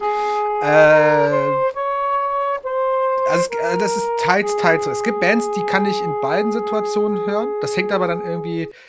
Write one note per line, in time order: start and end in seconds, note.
0.00 0.87 G#4
0.89 1.29 A#4
1.29 1.72 C5
1.73 2.60 C#5
2.63 3.48 C5
3.48 4.35 A#4
4.36 8.71 G#4